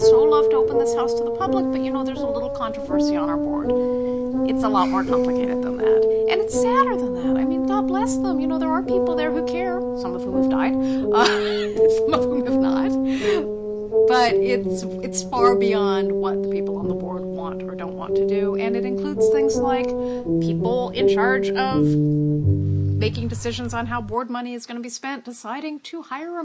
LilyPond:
\new Staff \with { instrumentName = "tuba" } { \time 4/4 \tempo 4 = 83 a4 ais4 c'4 cis'4 | d'4 b4 c'4 b4 | a4 b4 c'2~ | c'16 b2 c'4 gis8.~ |
gis16 a8 b8 c'4 gis4 a8 g16~ | g16 fis4 g2 fis8.~ | fis4 g4. a8 b4 | e8 fis8 g4 d4 g,4 | }